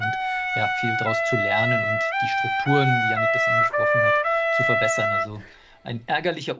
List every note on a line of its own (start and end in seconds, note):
0.00 1.06 F#5
1.06 2.11 E5
2.11 2.65 G5
2.65 3.16 F#5
3.16 3.69 E5
3.72 4.24 D5
4.24 5.30 E5